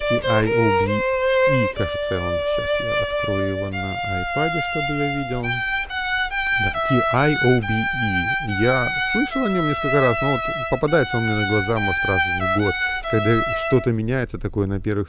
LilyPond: \new Staff \with { instrumentName = "violin" } { \time 4/4 \tempo 4 = 138 d''8 c''8 ais'4 c''2 | d''1~ | d''8 f''2.~ f''8~ | f''8 g''4 fis''4 g''4 e''8~ |
e''8 fis''4 g''2 fis''8~ | fis''4. e''2~ e''8~ | e''4 fis''2 g''4~ | g''8 e''8 fis''4 e''2 | }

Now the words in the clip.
TIOBE, кажется, он, сейчас я открою его на iPad, чтобы я видел. Да, TIOBE. Я слышал о нем несколько раз, но вот попадается он мне на глаза, может, раз в год, когда что-то меняется такое на первых